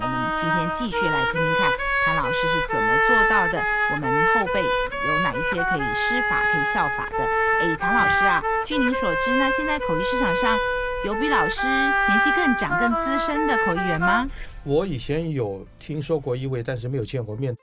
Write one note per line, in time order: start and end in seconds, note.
0.00 0.87 D#4
0.92 1.34 A#4
1.34 1.78 B4
1.78 2.22 C#5
2.23 2.67 B4
2.68 3.55 A4
3.55 3.99 G#4
4.02 4.45 A4
4.45 4.89 B4
4.91 5.33 C#5
5.33 5.55 B4
5.56 5.78 F#4
5.78 7.11 G#4
7.11 7.78 A4
7.79 8.42 G4
8.42 8.64 A4
8.71 8.91 B4
8.91 9.79 C5
9.79 11.10 B4
11.10 11.55 A4
11.56 12.67 G4
12.68 12.89 F4
12.89 13.33 E4
13.33 13.75 A4
13.75 13.97 G4
14.00 14.22 F4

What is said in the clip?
我们今天继续来听听看谭老师是怎么做到的，我们后辈有哪一些可以师法、可以效法的？哎，谭老师啊，据您所知，那现在口译市场上有比老师年纪更长、更资深的口译员吗？我以前有听说过一位，但是没有见过面。